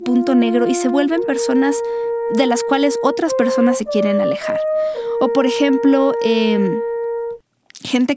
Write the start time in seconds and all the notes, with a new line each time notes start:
0.00 F4
1.11 A#4
3.26 C5
3.85 D5
4.41 D#5
4.94 A#4